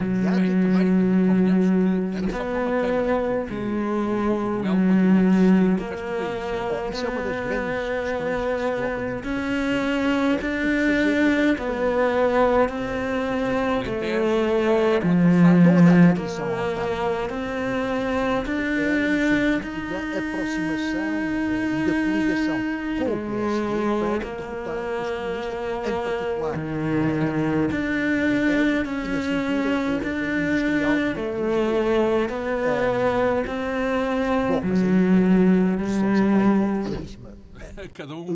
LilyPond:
\new Staff \with { instrumentName = "cello" } { \time 4/4 \tempo 4 = 52 fis2 b4 gis4 | fis4 ais4 b2 | cis'4 d'4 b4 c'4 | a4 f4 ais4 c'4 |
d'4 dis'2. | gis4 ais2 dis4 | d'4 cis'4 d'4 a4 | b4 c'4 fis4 g4 | }